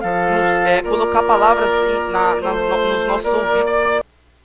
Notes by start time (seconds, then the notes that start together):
0.00 F3 F4 A4 F5
0.83 A#3 A#4 D5
2.41 A3 C5
3.23 A#3 A#4 D5
3.66 D5